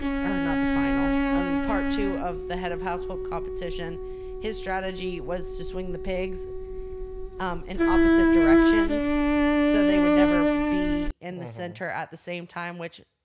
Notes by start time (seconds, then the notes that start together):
0.00 C#4
2.22 F#4
7.78 E4
8.88 D4